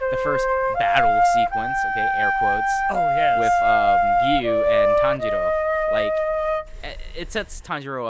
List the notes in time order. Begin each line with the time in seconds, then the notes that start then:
0.00 C5
0.74 F5
1.50 G5
2.93 F5
4.43 D5
5.18 D#5